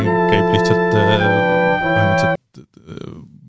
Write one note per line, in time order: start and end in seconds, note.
0.00 1.76 F3
0.00 1.22 E4
0.00 1.20 A4
0.00 1.18 A5
1.18 1.80 D4
1.18 1.79 B4
1.18 2.36 G5
1.80 2.36 E3
1.80 2.36 E4
1.80 2.36 C#5